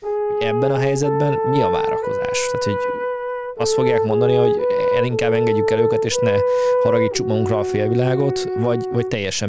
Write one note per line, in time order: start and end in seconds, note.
0.02 1.03 G#4
1.03 2.02 A4
2.02 3.55 B4
3.57 4.08 A4
4.08 4.58 G#4
4.58 5.08 B4
5.10 6.10 A4
6.10 7.11 B4
7.11 9.14 F#4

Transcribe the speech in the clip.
Hogy ebben a helyzetben mi a várakozás? Tehát, hogy azt fogják mondani, hogy inkább engedjük el őket, és ne haragítsuk magunkra a félvilágot, vagy, vagy teljesen